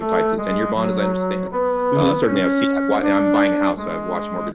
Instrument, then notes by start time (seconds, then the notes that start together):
bassoon
0.00 A3
0.37 G#3
0.75 F#3
1.51 B3
2.25 C#4
3.00 D4
3.76 G#3